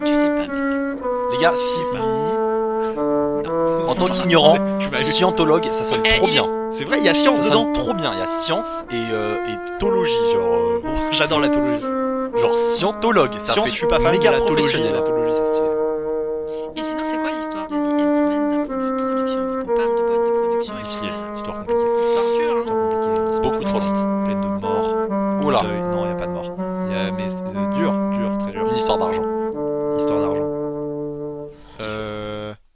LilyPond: \new Staff \with { instrumentName = "bassoon" } { \time 4/4 \tempo 4 = 61 d'8 cis'8 b4 a4 d8 e8 | fis8 g8 a2 d'4 | e'4 f'4 ais4 dis'8 d'8 | c'8 ais8 gis4 ais4 dis4~ |
dis4 dis'4 d'4 c'4 | ais4 gis4 ais4 a4 | g4 a8 g8 f4 fis4 | g4 a4 d2 | }